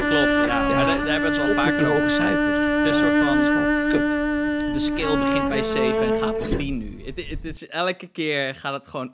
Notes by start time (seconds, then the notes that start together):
0.00 D4
0.48 C#4
0.97 D4
5.01 C#4
5.51 A3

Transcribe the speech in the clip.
Klopt, ja. Maar Ja, daar, daar hebben we het met vaker over cijfers. Het is een soort van- Het is gewoon kut. De scale begint bij 7 en gaat tot 10 nu. Het, het is, elke keer gaat het gewoon...